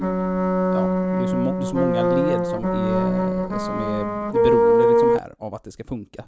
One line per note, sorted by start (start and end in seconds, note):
0.00 1.73 F#3
1.73 2.60 F3
2.61 3.48 F#3
3.49 4.32 G#3
4.32 5.19 A#3